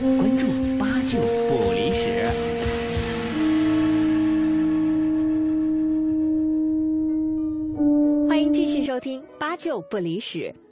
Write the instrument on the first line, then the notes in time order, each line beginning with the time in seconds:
tuba
0.00 C4
1.12 A#3
3.31 D#4
7.76 D4